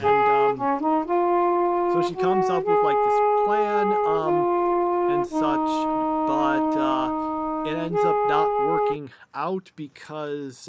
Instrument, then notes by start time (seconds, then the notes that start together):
saxophone
0.01 G#4
0.54 C#4
0.80 D#4
1.04 F4
2.13 F#4
2.63 G#4
4.21 F4
5.27 D#4
7.89 G#4